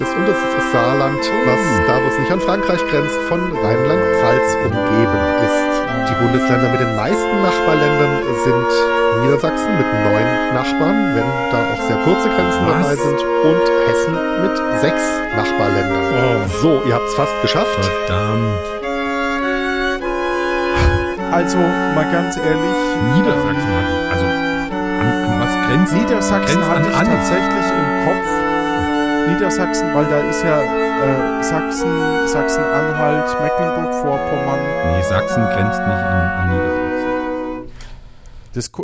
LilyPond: <<
  \new Staff \with { instrumentName = "violin" } { \time 4/4 \tempo 4 = 51 c''2 b'4 c''4 | d''4 e''4 f''4 cis''4 | dis''4 f''2 cis''4 | dis''4 f''4 dis''2 |
f''8 fis''8 gis''4 fis''2 | g''4 fis''4 e''2 | fis''4 e''2 fis''8 e''8 | dis''4 cis''2 b'4 | }
  \new Staff \with { instrumentName = "oboe" } { \time 4/4 g'4 a'4 b'4 a'4 | g'2 c''4 ais'4 | gis'4. ais'8 c''4 ais'4~ | ais'8 gis'4 ais'8 c''2 |
cis''4 b'4 a'4 b'4~ | b'4 a'8 d''8 b'4 a'4~ | a'4. b'8 a'8 g'8 fis'4~ | fis'4 gis'4 fis'2 | }
  \new Staff \with { instrumentName = "clarinet" } { \time 4/4 e'1 | d'4 c'4 f'2 | dis'4 cis'4 c'4 f'4 | dis'4 f'8 g'8 gis'2~ |
gis'8 fis'8 f'4 cis'4 d'4~ | d'8 cis'8 d'4. e'8 cis'4 | d'2 cis'2 | b4. ais16 gis16 ais4 dis'4 | }
  \new Staff \with { instrumentName = "bassoon" } { \time 4/4 c'4 a4 gis4 a4 | b4 c'4 a4 ais4 | c'4 cis'4 a4 ais4 | c'4 cis'4 gis2 |
cis'4 cis4 fis4 b4 | e4 fis4 g4. fis8 | e8 d8 a2 ais4 | b4 e4 fis4 b,4 | }
>>